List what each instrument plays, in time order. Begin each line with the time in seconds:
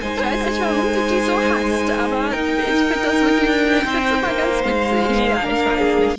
0.00 cello G#3, viola D#4, violin C5 G#5
2.29 cello D#4, violin A#4 G5
3.46 cello D4
3.84 cello C4, violin C5
4.26 cello A#3
4.62 cello G#3, violin F5
5.41 cello A#3, viola D4, violin A#4
5.78 violin G#4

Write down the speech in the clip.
Ich weiß nicht, warum du die so hast, aber ich finde das wirklich, ich finde es immer ganz witzig. Ja, ich weiß nicht.